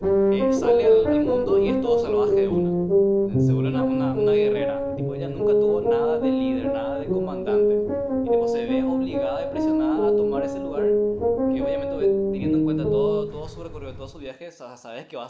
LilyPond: \new Staff \with { instrumentName = "tuba" } { \time 4/4 \tempo 4 = 145 g4 c'8 ais8 a8 d'8 b8 g8 | c'8 ais8 gis8 g8 f4 g4 | c4 c'4 gis4 cis'4 | cis4 gis4 ais4 c'4 |
cis'4 fis4 gis4 cis'8 c'8 | ais4 c'4 cis'4 dis'4 | gis4 cis'4 gis4 ais8 c'8 | cis'4 g4 dis4 gis4 | }